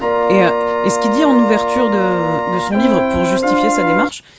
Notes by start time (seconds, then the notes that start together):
0.00 A#3 F4 D5 A#5
2.71 C4 E4 C5 G5
3.42 D4 F4 F5
3.75 B4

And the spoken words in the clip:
Et, et ce qu'il dit en ouverture de, de son livre pour justifier sa démarche,